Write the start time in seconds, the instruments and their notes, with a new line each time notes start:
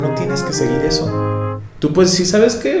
0.00 tuba C3, trombone D#4, horn G#4, trumpet G#4
0.27 tuba C#3, trombone C#4, trumpet F4
0.40 trombone C4
0.51 tuba D#3, trombone A#3, horn D#4, trumpet G4
1.03 tuba G#2, trombone C4, trumpet G#4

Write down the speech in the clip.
no tienes que seguir eso. Tú puedes decir, ¿sabes qué,